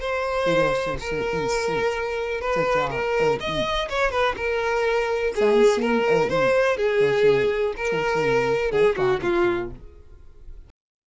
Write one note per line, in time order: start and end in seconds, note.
0.00 0.97 C5
1.00 2.41 A#4
2.41 2.89 B4
2.90 3.38 A#4
3.40 3.88 D#5
3.89 4.10 C#5
4.10 4.35 B4
4.36 5.33 A#4
5.35 5.81 G#4
5.81 6.29 A#4
6.29 6.77 C5
6.77 7.73 G#4
7.76 8.71 A#4
8.71 8.95 G#4
8.96 9.20 F#4
9.22 9.70 F4